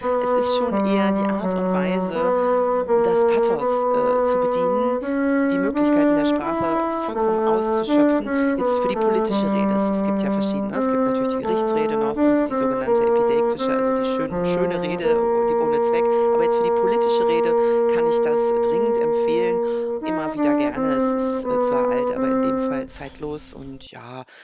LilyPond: \new Staff \with { instrumentName = "bassoon" } { \time 4/4 \tempo 4 = 84 b4 g4 fis4 b4 | ais4 b2 cis'4 | d'4 e'4 a4 d'8 cis'8 | b8 a8 g2 c'4 |
a4 d'8 c'8 ais4 c'4 | f4 ais2.~ | ais1 | dis'8 d'8 c'4 b4 c'4 | }